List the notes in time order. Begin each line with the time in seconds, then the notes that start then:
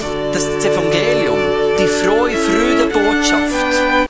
0.00 D3 F#4 A4 D5
1.78 D4
2.31 C#4 E4 E5
2.90 D4 F#5
3.49 B3 B4 G5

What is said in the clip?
dass das Evangelium, die frohe, fröde Botschaft,